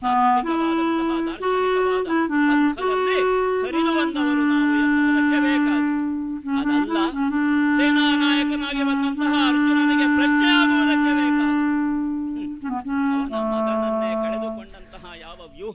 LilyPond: \new Staff \with { instrumentName = "clarinet" } { \time 4/4 \tempo 4 = 131 b4 e'2 fis'4~ | fis'8 e'8 d'4 fis'2 | e'4 d'2.~ | d'2 cis'8 d'8 e'8 cis'8 |
d'2. cis'4 | d'1~ | d'2.~ d'8 cis'16 b16 | cis'4 a2. | }